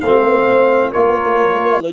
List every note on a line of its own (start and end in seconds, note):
0.00 0.93 A3
0.00 0.93 C4
0.00 0.90 C5
0.00 0.91 F5
0.90 1.80 A#3
0.90 1.80 F4
0.90 1.80 A#4
0.90 1.80 C#5